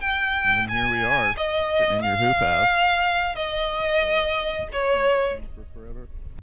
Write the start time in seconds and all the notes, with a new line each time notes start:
0.00 G5
0.68 G#5
1.37 D#5
2.02 F5
3.35 D#5
4.72 C#5